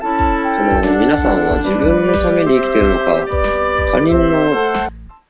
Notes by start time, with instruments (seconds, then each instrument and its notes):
0.00 bassoon C#4, clarinet E4, oboe A4, flute A5
0.43 flute G5
0.81 bassoon D4, clarinet D4, flute F#5
1.21 bassoon D3
1.62 bassoon G3, oboe B4, flute D5
2.03 clarinet G4
2.44 bassoon C4, oboe C5, flute E5
3.26 bassoon B3, oboe D5, flute D5
4.08 bassoon C4, oboe C5, flute E5
4.49 bassoon A3, clarinet A4, flute F#5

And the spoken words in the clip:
その、皆さんは自分のために生きてるのか、他人の